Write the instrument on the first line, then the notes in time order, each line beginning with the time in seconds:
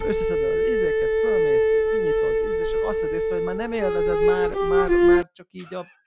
viola
0.00 A4
3.78 G#4
4.53 G4
4.88 F4